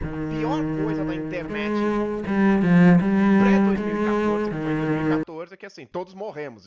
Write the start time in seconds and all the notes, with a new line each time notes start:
0.02 D#3
1.48 G#3
2.26 G3
2.62 F3
3.00 G3
3.77 G#3
4.51 D#3